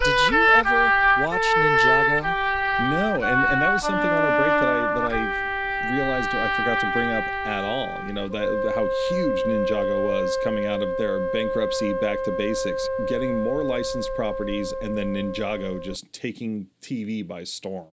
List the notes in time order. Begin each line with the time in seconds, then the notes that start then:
0.00 B4
0.31 A4
0.64 G4
1.31 A4
2.22 G4
3.21 F#4
3.82 D4
5.10 G4
8.29 C5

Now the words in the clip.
Did you ever watch Ninjago? No, and and that was something on our break that I that I realized I forgot to bring up at all. You know that how huge Ninjago was coming out of their bankruptcy back to basics, getting more licensed properties, and then Ninjago just taking TV by storm.